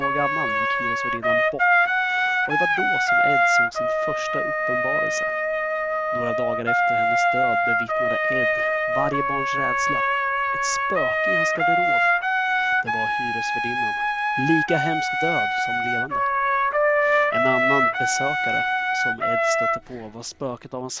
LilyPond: \new Staff \with { instrumentName = "trumpet" } { \time 4/4 \tempo 4 = 97 cis''2 dis''8 f''8 fis''4 | gis''8 fis''8 f''4 dis''2~ | dis''2~ dis''8. f''4~ f''16~ | f''8. dis''2 cis''4~ cis''16~ |
cis''4.~ cis''16 dis''4 f''4 fis''16~ | fis''8. gis''2. fis''16~ | fis''2 cis''4 d''4 | e''4 fis''2 e''4 | }